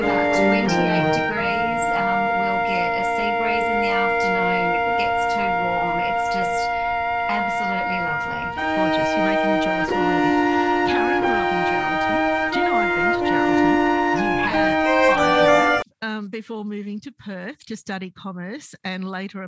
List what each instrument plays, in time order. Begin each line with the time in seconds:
0.00 double bass G#3, horn D4, violin A#4, trumpet F5
0.34 double bass G3
0.66 double bass F3, horn D#4, trumpet G5
0.99 double bass D#3
1.32 double bass A#3, horn D4, trumpet F5
8.56 horn D#4, double bass D#4, trumpet G5
9.87 double bass D4, horn F4, trumpet A#5
10.88 trumpet G#5
11.22 double bass D#4, trumpet G5
11.87 horn D#4
12.51 horn F4, trumpet F5
13.19 double bass D4, trumpet A#5
14.16 trumpet G#5
14.49 horn D#4, double bass D#4, trumpet G5
14.84 violin C5
15.14 double bass B3, horn D4, violin D5
15.47 trumpet F5